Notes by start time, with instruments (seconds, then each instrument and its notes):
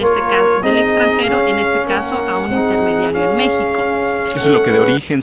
0.00 tuba A#3, trombone F4, horn A#4, trumpet C#5
0.61 tuba C4, trombone D#4, horn G#4, trumpet D#5
1.23 trombone C#4, tuba C#4, trumpet F5
1.86 tuba A#3, horn A#4, trumpet F#5
2.49 tuba C4, horn G#4
2.55 trombone D#4
3.12 trombone C#4, tuba C#4, trumpet F5
4.36 tuba A3, horn A4, trumpet F#5
4.67 tuba G#3, horn B4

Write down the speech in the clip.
este caso del extranjero, en este caso a un intermediario en México. Eso es lo que de origen